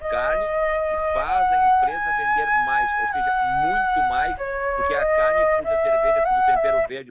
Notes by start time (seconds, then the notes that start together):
0.00 D#5
1.25 F#5
1.87 G#5
3.11 F#5
4.38 C#5
4.98 D#5
5.64 E5
6.24 F#5
6.55 E5